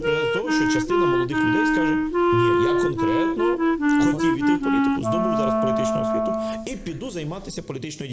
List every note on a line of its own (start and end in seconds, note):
0.00 0.42 A#4
0.43 0.85 D#4
0.86 1.28 F4
1.28 2.10 D#4
2.10 2.93 F4
2.93 3.35 E4
3.35 3.56 F4
3.56 3.77 E4
3.77 4.15 D4
4.15 4.36 E4
4.37 4.58 D4
4.58 5.00 C#4
5.01 6.67 A3